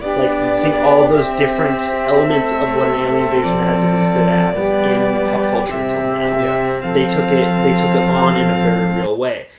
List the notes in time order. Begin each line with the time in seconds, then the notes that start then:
0.00 B3 D4 G4 D5
1.13 C4 E5
2.26 A3 A4
3.42 F3 D5
4.53 G3 B3 G4
5.68 C3 C4 E5
6.81 F3 A4 F5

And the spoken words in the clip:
like Mm-hmm. seeing all those different elements of what an alien invasion has existed as in pop culture until now. Yeah. They took it. They took it on in a very real way.